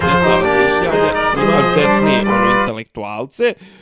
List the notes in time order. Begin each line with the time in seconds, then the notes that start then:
0.00 F3 F4 G#4 C5
0.21 D#4 G4
0.43 A#3 D4 D5
0.89 G#3 D#4 G#4 C5
1.14 A#4 D5
1.34 G3 G#4 C5 D#5
1.56 F3
1.78 G3 D4 D5
2.01 D#4 C5
2.23 B4 D5
2.29 F4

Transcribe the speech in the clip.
desna razmišljanja, ti imaš desne, ono, intelektualce,